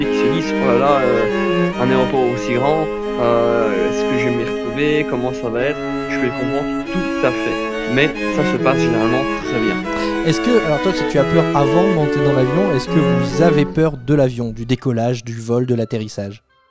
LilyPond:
<<
  \new Staff \with { instrumentName = "violin" } { \time 4/4 \tempo 4 = 140 gis'4 ais'4 c''4 cis''4 | dis''4 c''2 dis''4~ | dis''1~ | dis''4 e''2. |
gis''2 fis''4 gis''8 fis''8 | gis''2 fis''4 e''8 fis''8~ | fis''2 e''4 cis''4 | a'4 b'4 cis''4 a'4 | }
  \new Staff \with { instrumentName = "violin" } { \time 4/4 dis'2 gis'2 | ais'4 gis'2.~ | gis'1~ | gis'1 |
cis''2. c''4 | gis'4 cis''4 fis'4 b'4 | cis''4 b'8 a'8 gis'4 a'4 | fis'2 gis'4 fis'4 | }
  \new Staff \with { instrumentName = "viola" } { \time 4/4 c'4 dis'2 f'4 | dis'2. c'4~ | c'1~ | c'4 cis'2. |
e'2 dis'8 cis'8 dis'4 | e'2 dis'4 e'4~ | e'4 dis'4 e'2 | d'2 cis'2 | }
  \new Staff \with { instrumentName = "cello" } { \time 4/4 gis4 g4 gis4 g8 f8 | g4 gis2.~ | gis1~ | gis4 cis2. |
cis'4 a2 gis8 fis8 | e4 a8 gis8 a8 fis8 gis4 | a4 b4 e4 a4 | d'4 b4 f4 fis4 | }
>>